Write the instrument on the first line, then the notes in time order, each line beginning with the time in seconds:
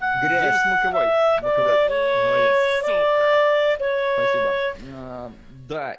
clarinet
0.00 F#5
0.92 E5
1.42 D5
1.89 C#5
2.82 D5
3.79 C#5